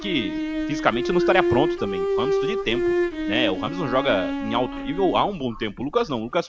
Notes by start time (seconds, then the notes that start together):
0.00 D#4
0.91 F4
1.77 G4
2.68 F4
3.11 D#4
3.53 C#4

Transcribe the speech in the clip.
que fisicamente não estaria pronto também. O Ramos precisa de tempo. Né? O Ramos não joga em alto nível há um bom tempo. O Lucas não. O Lucas